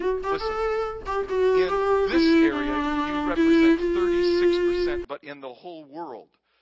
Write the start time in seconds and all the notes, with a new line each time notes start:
0.00 F#4
0.23 G4
0.40 A4
1.05 G4
1.29 F#4
1.68 G4
2.12 E4
2.51 D4
3.36 E4
3.77 F4